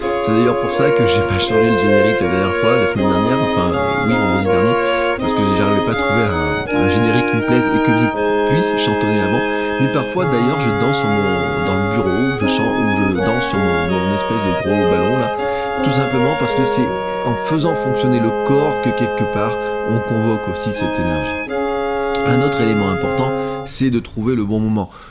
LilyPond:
<<
  \new Staff \with { instrumentName = "violin" } { \time 4/4 \tempo 4 = 81 cis''2 c''4 cis''4 | dis''4 f''4 cis''4 dis''4 | f''8 fis''8 gis''4 g''4 gis''4~ | gis''4.~ gis''16 f''2~ f''16~ |
f''16 fis''8 gis''4 fis''8 f''8 dis''4~ dis''16~ | dis''8. f''2 dis''4~ dis''16~ | dis''1 | gis''4 f''2. | }
  \new Staff \with { instrumentName = "clarinet" } { \time 4/4 gis'4 ais'4 c''4 ais'4 | gis'2 ais'4 gis'4~ | gis'4 ais'2 c''4~ | c''4.~ c''16 gis'2~ gis'16~ |
gis'4.~ gis'16 cis''2 c''16~ | c''8. cis''2. c''16~ | c''1~ | c''4 gis'2. | }
  \new Staff \with { instrumentName = "saxophone" } { \time 4/4 f'1 | dis'4 cis'8 dis'8 f'4 dis'4 | cis'8 dis'8 f'4 dis'2~ | dis'4.~ dis'16 cis'2~ cis'16~ |
cis'8. dis'4 cis'4 ais'4 gis'16~ | gis'4.~ gis'16 ais'2 gis'16~ | gis'1 | dis'4 cis'2 c'4 | }
  \new Staff \with { instrumentName = "tuba" } { \time 4/4 cis'4 ais4 a4 ais4 | c'4 cis'8 c'8 ais4 c'4 | cis'4 d'4 dis'4 gis4~ | gis4.~ gis16 cis2 cis'16~ |
cis'8. c'4 ais8 gis8 fis4 gis16~ | gis8. cis'8 c'8 ais8 gis8 fis4 gis16~ | gis1~ | gis4 cis'4 cis2 | }
>>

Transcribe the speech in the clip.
C'est d'ailleurs pour ça que j'ai pas changé le générique la dernière fois, la semaine dernière, enfin euh, oui vendredi dernier, parce que j'arrivais pas à trouver un, générique qui me plaise et que je puisse chantonner avant. Mais parfois d'ailleurs je danse sur mon dans le bureau où je chante où je danse sur mon espèce de gros ballon là, tout simplement parce que c'est en faisant fonctionner le corps que quelque part on convoque aussi cette énergie. Un autre élément important, c'est de trouver le bon moment.